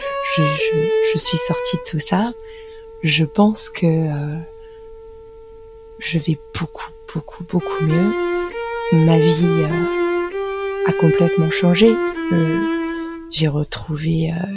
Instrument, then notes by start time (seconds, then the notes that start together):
violin
0.00 C#5
0.58 A4
1.24 B4
1.84 A4
7.59 G4
7.89 F4
8.52 A#4
9.08 A4
9.41 G4
9.70 F4
10.31 G4
11.85 F4
12.14 E4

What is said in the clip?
je, je, suis sortie de tout ça. Je pense que euh, je vais beaucoup, beaucoup, beaucoup mieux. Ma vie euh, a complètement changé. J'ai retrouvé